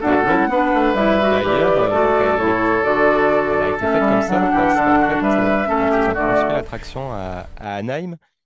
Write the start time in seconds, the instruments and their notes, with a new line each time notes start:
0.00 bassoon D4, clarinet F#4, oboe A4, flute F#5
0.24 bassoon C#4, clarinet E4
0.48 bassoon B3, clarinet D4, oboe B4
0.73 bassoon A3
0.94 bassoon G3, clarinet E4, flute E5
1.21 clarinet F#4
1.41 bassoon E3, clarinet G4, flute D5
1.90 bassoon A3, clarinet F#4, oboe A4
2.36 bassoon A2, clarinet E4, flute C#5
2.83 bassoon D3, clarinet F#4, flute D5
3.80 bassoon A3, clarinet C#4, flute E5
3.99 bassoon G3
4.27 bassoon F#3, clarinet D4, flute F#5
4.51 bassoon E3, oboe G4
4.74 bassoon D3, oboe A4
5.00 oboe F#4
5.20 bassoon G3, oboe B4, flute E5
5.64 bassoon A3, clarinet C#4, oboe A4
5.90 oboe G4
6.13 bassoon D3, clarinet A3, oboe F#4, flute D5